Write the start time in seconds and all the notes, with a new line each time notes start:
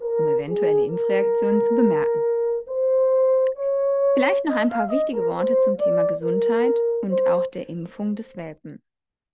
0.00 A#4
0.47 G#4
0.88 A#4
2.66 C5
3.55 C#5
4.46 D#5
4.69 F5
4.89 D#5
5.13 A#4
5.37 C5
5.78 D5
6.21 A#4
7.09 C5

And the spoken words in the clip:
um eventuelle Impfreaktionen zu bemerken. Vielleicht noch ein paar wichtige Worte zum Thema Gesundheit und auch der Impfung des Welpen.